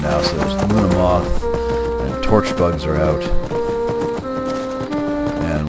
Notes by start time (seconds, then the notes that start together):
0.01 F3
0.35 G3
0.68 F3
1.40 A#3
2.09 C4
2.79 F3
3.49 A#3
4.21 C4
4.88 D4